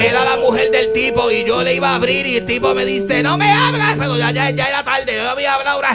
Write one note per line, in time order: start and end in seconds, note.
0.00 0.51 A#3
0.51 1.02 A3
1.03 1.54 A#3
1.54 2.05 F3
2.07 2.59 F#3
2.60 3.08 G3
3.08 4.63 D3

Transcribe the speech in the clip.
la, era la mujer del tipo y yo le iba a abrir y el tipo me dice, no me abras, pero ya, ya, ya era tarde, yo había hablado una